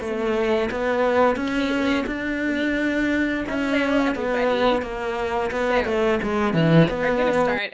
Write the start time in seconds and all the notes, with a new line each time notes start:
0.00 A3
0.70 B3
1.35 C#4
2.06 D4
3.48 C#4
4.15 B3
4.82 A#3
5.51 B3
5.84 A3
6.22 G#3
6.53 E3
6.88 B3